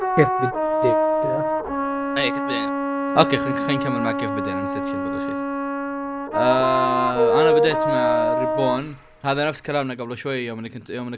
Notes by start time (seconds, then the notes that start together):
0.00 F#4
0.54 D#4
1.67 C#4
6.31 D#4
6.61 F4
7.14 A#3
7.70 D#4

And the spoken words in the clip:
كيف بديت كذا اي كيف بدينا؟ okay خلينا خلينا نكمل معك كيف بدينا نسيت كنت بقول شيء آه أنا بديت مع Reborn هذا نفس كلامنا قبل شوي يوم اني كنت يوم اني